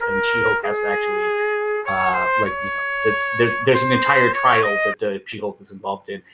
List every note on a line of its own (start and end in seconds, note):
0.00 0.62 A#4
0.63 1.85 G#4
1.85 2.13 C#5
2.13 2.44 C5
2.44 3.68 C#5
3.73 4.34 C5
4.34 4.62 C#5
4.62 4.93 D#5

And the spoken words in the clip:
And She-Hulk has to actually, uh, like, you know, there's there's an entire trial that uh, She-Hulk is involved in,